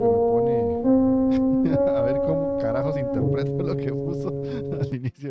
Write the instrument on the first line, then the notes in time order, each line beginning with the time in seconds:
tuba
0.00 A#3
0.83 C4
1.70 C#4
3.20 C#3